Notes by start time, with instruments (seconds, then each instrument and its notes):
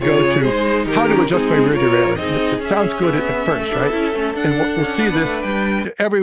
0.00 cello C#3, viola F4, violin G#4 C#5
0.42 cello G#3, viola D#4, violin C5
0.85 cello D#3, violin G4 A#4
1.06 viola C#4
1.30 cello G#3, viola C4, violin D#4 G#4
1.71 cello A#3, viola F4, violin A#4 C#5
2.15 cello C4, viola D#4, violin G#4 D#5
2.59 cello C#4, viola C#4, violin E5
3.05 cello B3
3.48 cello A3, violin A4
3.70 cello B3, viola D4
3.91 cello C#4, viola E4
4.13 cello A3, viola C#4
4.34 cello D4, viola D4, violin F#5
4.81 cello C#4
4.99 cello B3, violin B4
5.23 cello A3
5.41 cello G3, violin G5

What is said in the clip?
go to how to adjust my rear derailleur. It, it sounds good at, at, first, right? And we'll, we'll see this every